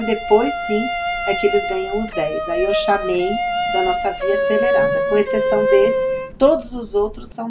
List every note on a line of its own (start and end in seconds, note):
0.00 2.11 F5
2.12 3.17 D#5
3.18 4.20 F5
4.20 5.25 C#5
5.25 6.31 C5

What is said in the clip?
e depois sim é que eles ganham os 10. Aí eu chamei da nossa via acelerada. Com exceção desse, todos os outros são